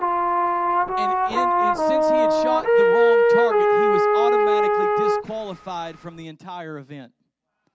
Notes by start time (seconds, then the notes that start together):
0.00 F4
0.87 F#4
1.34 F4
1.76 D#4
2.64 A#4
3.50 G#4